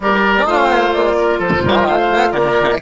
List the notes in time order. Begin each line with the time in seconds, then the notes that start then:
0.00 G3 G4 A#4 D5
0.44 A3 F4 C5 F5
0.93 A#3 D5
1.18 A#4
1.39 F3 A4 C5
1.64 G3 A#4
1.87 A3 C5 F5
2.31 A#3 A#4 D5